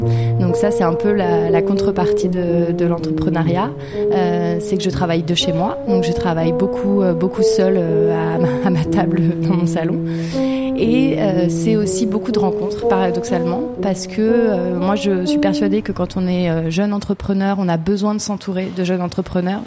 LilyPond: \new Staff \with { instrumentName = "tuba" } { \time 4/4 \tempo 4 = 122 ais,4 ais4. gis8 g4 | gis8 fis8 f4 dis4 cis4 | gis2 cis4 cis'4 | ais4 b2 a4 |
gis4 b4 e2~ | e4 c'4 dis4 e4 | fis4 gis4 ais4 b4 | fis4 b4 cis'4 d'4 | }